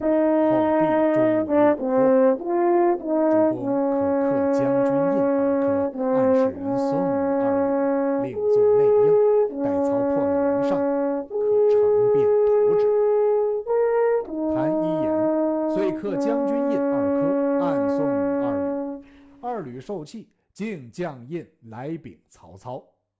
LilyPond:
\new Staff \with { instrumentName = "horn" } { \time 4/4 \tempo 4 = 101 dis'2~ dis'8 d'8 c'4 | f'4 dis'4 cis'2~ | cis'2 c'4 cis'4~ | cis'2 gis'2 |
cis'2. gis'4~ | gis'2. ais'4 | dis'2. cis'4~ | cis'1 | }